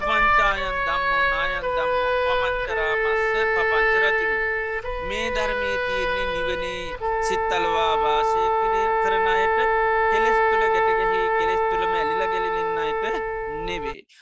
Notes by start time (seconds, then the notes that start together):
0.00 D5
0.56 C#5
1.62 B4
2.68 A4
4.83 B4
7.00 A4